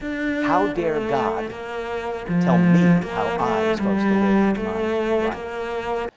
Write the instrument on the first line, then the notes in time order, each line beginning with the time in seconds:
cello
0.00 D4
0.75 A3
1.50 A#3
2.28 F3
3.02 A#3
3.40 A3
3.79 G3
4.56 A3
5.32 A#3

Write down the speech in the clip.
How dare God tell me how I'm supposed to live my life?